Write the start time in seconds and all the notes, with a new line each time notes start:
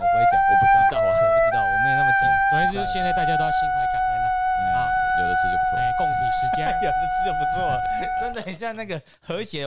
0.00 F5
0.30 G5
0.93 E5
1.50 G5
2.74 F#5